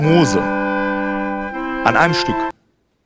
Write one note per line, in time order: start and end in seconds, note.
0.00 1.51 G3
0.00 1.50 D4
0.00 1.52 B4
0.00 2.00 G5
1.50 2.01 C4
1.50 2.00 E4
1.50 2.51 C5
2.01 2.26 F4
2.01 2.27 F4
2.01 2.51 A5
2.28 2.51 E4